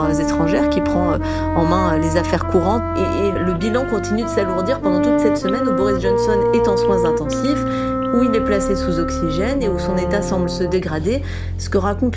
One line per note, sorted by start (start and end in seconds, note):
0.00 1.18 D4
1.18 2.38 D#4
2.41 3.59 E4
3.59 4.19 F4
4.19 4.79 E4
4.80 5.40 D4
5.41 6.01 C4
6.02 7.22 A#3
7.22 9.59 C4
9.59 10.79 F3